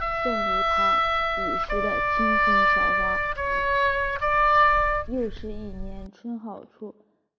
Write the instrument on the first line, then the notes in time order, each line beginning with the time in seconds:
oboe
0.00 E5
1.69 D5
3.36 C#5
4.20 D5